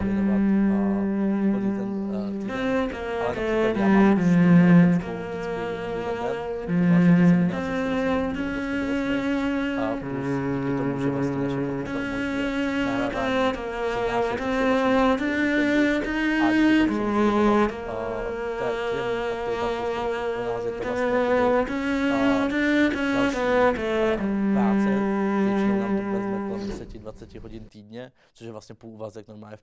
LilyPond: \new Staff \with { instrumentName = "cello" } { \time 4/4 \tempo 4 = 72 g2. c'8 ais8 | a8 g8 f4 ais2 | f4 c'4 cis'2 | cis2~ cis16 cis'4. c'16~ |
c'16 ais4 c'4 d'4 dis'8.~ | dis'16 gis4 ais2~ ais8.~ | ais4 b4 cis'4 d'8 cis'8 | b8 a8 g2. | }